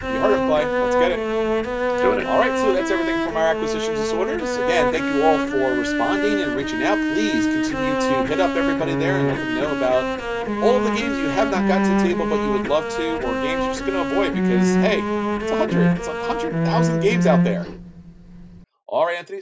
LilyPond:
\new Staff \with { instrumentName = "cello" } { \time 4/4 \tempo 4 = 109 c'4 b4 a4 b4 | c'4 e'4 a2 | b4 cis'4 d'2 | dis'2 c'4 cis'4 |
cis4 dis'8 cis'8 c'8 ais8 gis4 | cis'4 g4 gis4 ais4 | c'4 cis'4 fis4 gis4 | a8 f8 ais4 e4 f4 | }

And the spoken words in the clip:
You heard him, Clay. Let's get it. Doing it. All right, so that's everything from our acquisition disorders. Again, thank you all for responding and reaching out. Please continue to hit up everybody there and let them know about all the games you have not gotten to the table, but you would love to, or games you're just going to avoid because, hey, it's a hundred. It's a hundred thousand games out there. All right, Anthony.